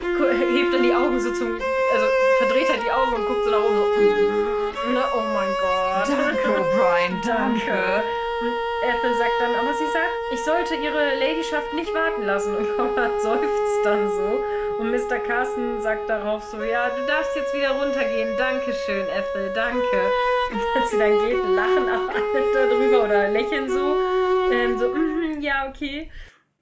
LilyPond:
\new Staff \with { instrumentName = "violin" } { \time 4/4 \tempo 4 = 76 f'2 c''4. ais'8 | gis'2 cis''2 | c''4 ais'2.~ | ais'2. gis'4~ |
gis'1~ | gis'4 cis''2.~ | cis''4 b'4 ais'8 gis'8 fis'4 | gis'2 fis'2 | }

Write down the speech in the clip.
hebt dann die Augen so zum, also verdreht halt die Augen und guckt so nach oben so, mm, ne, oh mein Gott. Danke, O'Brien, danke. Und Ethel sagt dann, aber sie sagt, ich sollte ihre Ladyschaft nicht warten lassen. Und Conrad seufzt dann so. Und Mr. Carson sagt darauf so, ja, du darfst jetzt wieder runtergehen. Dankeschön, Ethel, danke. Und als sie dann geht, lachen auch alle darüber oder lächeln so. Ähm, so, mhm, ja, okay.